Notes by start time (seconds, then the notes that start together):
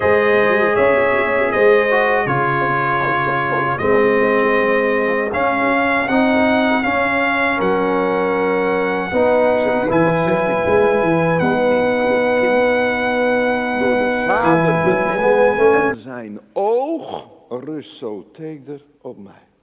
0.00 G#3 G#4 C5 D#5
0.74 C#4 C#5 E5
1.51 G#3 C5 D#5
1.91 F#4
2.26 C#3 F4 G#4 C#5
3.78 G#3 C4 D#5
5.32 C#4 F5
6.08 C4 D#4 F#5
6.82 C#4 F5
7.56 F#3 A#4 F#5
9.11 B3 D#4 B4
9.88 E3 E4 G#5
10.25 F#3
10.66 G#3
11.02 E3
11.38 B3 D#4 F#5
14.41 E3 E4 G#5
14.84 F#3
15.20 G#3 B3
15.57 A3 C#4